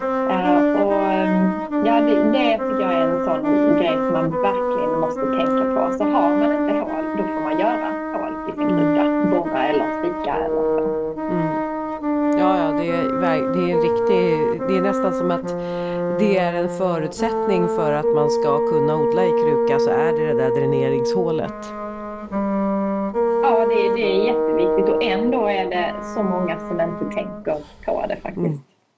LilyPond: \new Staff \with { instrumentName = "bassoon" } { \time 4/4 \tempo 4 = 70 c'8 d'8 dis'4 d'4 c'4 | d'8 c'8 b4 c'4 d'4 | dis'2 d'4 dis'4 | dis4 dis'4 d'4 c'4 |
ais4 c'4 f2 | a4 ais2.~ | ais4 gis4 g4 ais4 | dis2 gis2 | }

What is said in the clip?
Eh, och mm, ja, det, det tycker jag är en sån grej som man verkligen måste tänka på. Så har man inte hål, då får man göra hål i sin kruka. Borra eller sticka eller så. Mm. Ja, ja, det är, det är en riktig, det är nästan som att det är en förutsättning för att man ska kunna odla i kruka så är det det där dräneringshålet. Ja, det, det är jätteviktigt och ändå är det så många som inte tänker på det faktiskt.